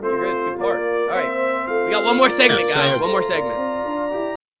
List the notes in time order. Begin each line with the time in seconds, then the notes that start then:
0.00 A3 C4 F4 C5
0.56 A#3 D5
1.10 C4 C5 E5
1.66 A3 F4 F5
2.20 A#3 D5
2.75 F4 A#4 G5
3.02 A3 C5 A#5
3.32 A#3 D5
3.56 C4
3.85 D4
4.10 E4 G4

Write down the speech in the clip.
You're good. Good part. All right. We got one more segment, Yeah, guys. so- One more segment.